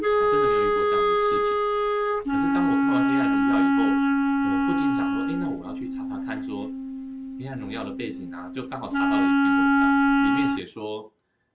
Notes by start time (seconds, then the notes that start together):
0.00 G#4
2.25 C#4
5.58 C4
8.91 C#4